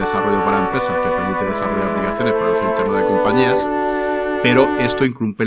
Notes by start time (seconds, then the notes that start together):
0.00 D4 F#4 A4 D5
0.36 C#4
0.71 B3 B4
1.44 G#3 E4
2.16 A3 A4 C5
2.86 B3 D4 B4
3.25 G4
3.60 D4 F#4 A4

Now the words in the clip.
desarrollo para empresas que permite desarrollar aplicaciones para uso interno de compañías, pero esto incumple